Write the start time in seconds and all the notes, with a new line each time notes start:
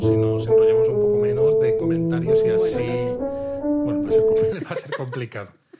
0.00 A2
0.48 A3
0.90 G#3
1.36 A3
1.80 E3
2.25 A3
2.73 B3
3.19 C#4
3.61 D4
4.08 A3